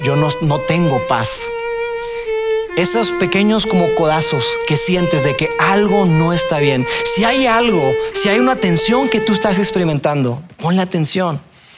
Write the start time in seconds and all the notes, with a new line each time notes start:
0.00 B4
0.47 C5
1.37 A#4
2.25 A4
2.68 F4
3.63 A4
4.05 A#4
4.95 C5
5.40 A#4
5.86 A4
6.08 A#4
6.31 C5
6.55 A4
6.78 A#4
7.22 C5
7.46 A#4
7.66 A4
8.13 G4
8.57 A4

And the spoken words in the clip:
Yo no, no tengo paz esos pequeños como codazos que sientes de que algo no está bien. Si hay algo, si hay una tensión que tú estás experimentando, ponle atención